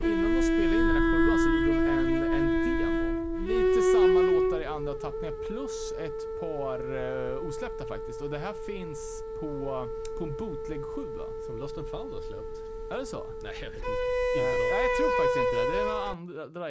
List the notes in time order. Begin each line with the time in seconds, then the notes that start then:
0.02 E4
3.45 F#4
4.58 A4
13.83 B4